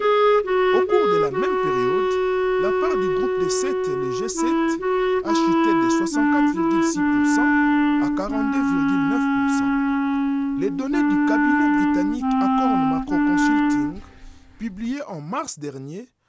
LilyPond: \new Staff \with { instrumentName = "clarinet" } { \time 4/4 \tempo 4 = 138 gis'4 fis'4 gis'4 fis'4~ | fis'1~ | fis'2 e'4 fis'4 | e'2 d'4 e'4 |
d'2. cis'4~ | cis'1~ | cis'4 d'2. | c'2 d'2 | }